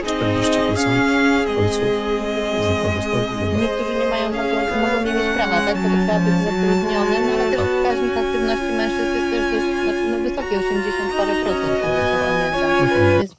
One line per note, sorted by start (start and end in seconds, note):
0.00 0.74 C4
0.00 0.74 D#4
0.00 3.57 G#4
0.00 0.75 D#5
0.74 1.45 C#4
0.74 1.44 C#4
0.74 1.45 F5
1.44 4.32 G#3
1.44 3.58 C4
1.44 4.31 D#5
3.59 5.04 G#4
3.59 4.30 C5
4.30 4.67 C#4
4.30 11.08 C#5
4.30 5.05 F5
4.69 5.02 B3
5.02 5.38 A3
5.02 6.46 C#4
5.02 5.74 F#5
5.39 5.73 G#3
5.73 6.09 F#3
5.73 7.88 A5
6.10 6.46 F3
6.46 6.82 F#3
6.46 8.59 F#4
6.82 7.17 G#3
7.17 7.53 A3
7.54 7.88 B3
7.88 10.38 C#4
7.88 10.39 G#5
8.59 10.38 F4
10.38 12.53 F#4
10.38 10.75 F#4
10.38 11.81 A#5
10.75 11.10 F4
11.10 11.47 D#4
11.10 12.52 D#5
11.48 11.80 C#4
11.80 12.51 B3
11.80 13.22 G#5
12.52 13.22 C#4
12.52 13.22 F4
12.52 12.88 C#5
12.90 13.22 B4